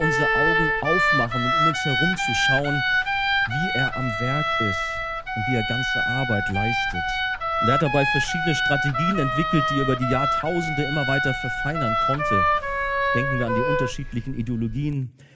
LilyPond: \new Staff \with { instrumentName = "oboe" } { \time 4/4 \tempo 4 = 138 a'2 d''4 e''4 | fis''4 g''4 fis''4 g''4 | fis''4 e''2. | fis''2. g''4 |
fis''4 e''4 gis''4 fis''4~ | fis''8 e''8 dis''2 e''4 | fis''2. e''4 | d''4 cis''2 b'4 | }